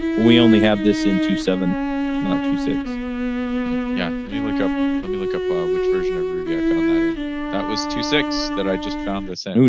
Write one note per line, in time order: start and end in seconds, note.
0.00 0.71 E4
0.72 1.44 D#4
1.45 2.84 C#4
2.84 4.27 B3
4.31 5.02 C#4
5.03 6.46 F#4
6.46 7.15 E4
7.15 9.30 D4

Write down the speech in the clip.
we only have this in two seven, not two six. Hmm, Yeah. Let me look up. Let me look up uh, which version of Ruby I found that in. That was 2.6 that I just found this in.